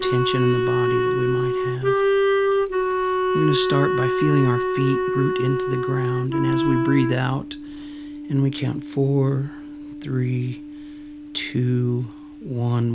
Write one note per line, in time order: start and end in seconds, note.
0.00 1.78 F#4
1.82 2.68 G4
2.68 6.26 F#4
6.28 7.18 E4
7.18 12.54 D4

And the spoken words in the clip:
tension in the body that we might have. We're going to start by feeling our feet root into the ground, and as we breathe out and we count four, three, two, one,